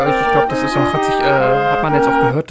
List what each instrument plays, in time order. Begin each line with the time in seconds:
0.00 bassoon C4, clarinet A#4, oboe D5, flute G5
0.23 bassoon A#3
0.47 bassoon C4, clarinet D#4, oboe D#5, flute G#5
0.70 bassoon D4, clarinet F4
0.92 bassoon D#4, clarinet G4, flute G5
1.19 oboe A#4
1.38 bassoon G#3, clarinet G#4, oboe C5, flute F5
1.85 bassoon A#3, clarinet C#4, oboe A#4, flute G5